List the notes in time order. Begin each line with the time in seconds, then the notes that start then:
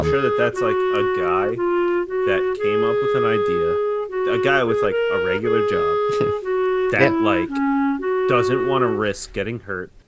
0.00 G#4
0.52 F#4
1.54 F4
2.06 F#4
2.56 G#4
4.08 F#4
4.65 G#4
4.89 A#4
5.41 G#4
6.41 F#4
6.95 E4
7.47 C#4
7.98 F#4